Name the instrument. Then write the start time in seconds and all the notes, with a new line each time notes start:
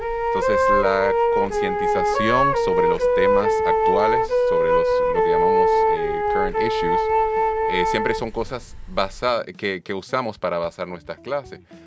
flute
0.00 A#4
0.41 C5
0.83 A#4
1.50 G#4
2.14 C#5
2.53 A#4
2.99 B4
3.42 A4
4.29 B4
5.14 A4
5.96 G#4
6.53 A4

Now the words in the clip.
Entonces, la concientización sobre los temas actuales, sobre los, lo que llamamos eh, current issues, eh, siempre son cosas basadas, que, que, usamos para basar nuestras clases.